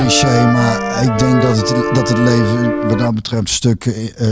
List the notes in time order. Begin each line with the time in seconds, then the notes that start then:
0.00 D4 A4 D5 F5
0.53 G3 A#4 E5
0.80 F5
0.92 G5
1.03 A3 A4 C#5 E5
1.30 G4
1.56 D3 F4 A4 D5
2.60 D4
2.89 B4